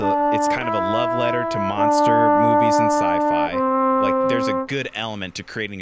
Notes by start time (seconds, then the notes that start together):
0.00 D4
0.60 E4
1.75 D4
3.51 C4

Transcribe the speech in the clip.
a it's kind of a love letter to monster movies and sci-fi. Like there's a good element to creating